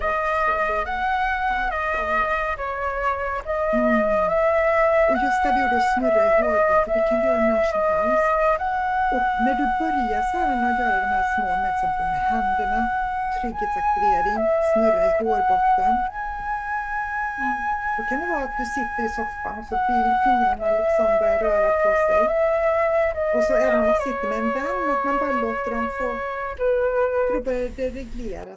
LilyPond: \new Staff \with { instrumentName = "flute" } { \time 4/4 \tempo 4 = 70 dis''4 fis''4 dis''4 cis''4 | dis''4 e''4 fis''4 e''8 dis''8 | e''4 dis''4 fis''2~ | fis''2.~ fis''8. gis''16~ |
gis''8. e''4 fis''4 gis''4~ gis''16~ | gis''2. fis''4 | e''4 dis''4 e''4 dis''4 | cis''2. b'4 | }